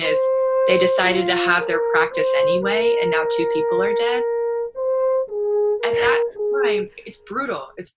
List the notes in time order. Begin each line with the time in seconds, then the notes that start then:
0.00 C5
1.03 F4
1.57 A#4
2.11 C5
2.62 A#4
4.75 C5
5.28 G#4
5.79 A#4
6.35 G#4